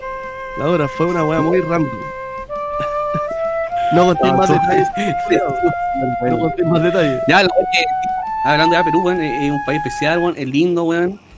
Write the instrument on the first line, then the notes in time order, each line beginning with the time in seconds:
flute
0.00 C5
2.47 D5
3.27 E5
3.69 F5
4.13 G5
4.92 F5
6.57 E5
7.42 F#5
8.22 A5
9.04 G#5